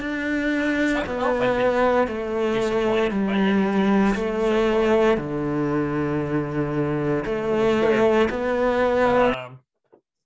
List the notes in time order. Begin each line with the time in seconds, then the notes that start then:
0.00 D4
1.06 B3
2.07 A3
3.11 G3
4.15 A3
5.17 D3
7.25 A3
8.29 B3